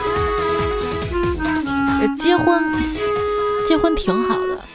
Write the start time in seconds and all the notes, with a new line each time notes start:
0.00 G#4
1.10 F4
1.36 D#4
1.62 C#4
2.16 D#4
2.95 G#4
4.03 F#4